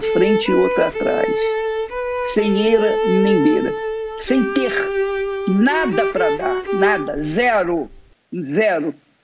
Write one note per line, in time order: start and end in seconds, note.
0.00 0.44 A4
0.44 0.92 B4
0.93 1.88 A4
1.89 2.36 B4
2.36 4.24 A4
4.24 5.67 G4
5.68 5.91 F#4
5.91 6.15 G4
6.16 6.39 A4
6.40 6.64 F#4
6.65 7.13 G4